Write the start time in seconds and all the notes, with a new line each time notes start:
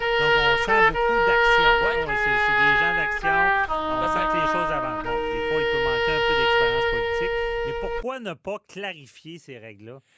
0.00 A#4
0.67 A4
0.93 A#4
2.07 G#4
3.21 G4
3.67 D#4
5.04 A#4